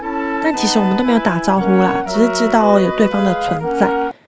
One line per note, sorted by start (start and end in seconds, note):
0.00 0.51 C#4
0.00 0.51 E4
0.00 0.52 A4
0.00 1.03 A5
0.51 1.03 B3
0.51 1.03 D#4
0.51 1.54 B4
1.03 1.54 E4
1.03 1.55 E4
1.03 1.54 G#5
1.55 2.04 A#3
1.55 2.07 C#4
1.55 2.04 C#5
1.55 2.06 F#5
2.04 2.56 F#3
2.04 2.55 A#4
2.04 2.57 E5
2.10 3.12 F#4
2.57 3.08 B3
2.57 3.59 B4
2.57 3.08 D#5
3.09 3.60 G#3
3.09 3.62 G#4
3.09 3.61 F5
3.59 4.11 A#3
3.59 4.11 C#4
3.59 4.10 A#4
3.59 4.11 F#5